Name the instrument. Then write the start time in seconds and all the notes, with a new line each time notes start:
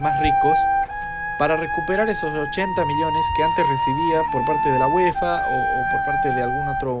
flute
0.00 G5
0.88 G#5
2.58 A#5
4.27 A5
5.14 G5